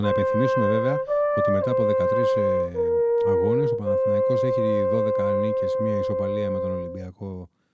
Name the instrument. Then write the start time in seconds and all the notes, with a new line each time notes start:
horn
0.01 C5
1.07 D5
1.61 C5
2.74 A#4
3.83 C5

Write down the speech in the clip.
Να υπενθυμίσουμε βέβαια ότι μετά από 13 ε, αγώνες ο Παναθηναϊκός έχει 12 νίκες, μία ισοπαλία με τον Ολυμπιακό